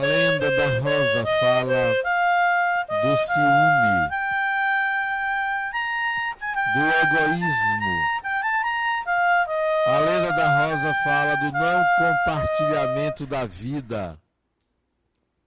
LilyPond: \new Staff \with { instrumentName = "clarinet" } { \time 4/4 \tempo 4 = 146 cis''4 c''4 cis''4 dis''4 | c''4 f''2 dis''4 | f''2 g''2~ | g''2 ais''4. gis''8 |
g''2 a''4 ais''4 | g''8 a''8 ais''4 f''4 dis''4~ | dis''4 f''4 g''2 | f''2 dis''2 | }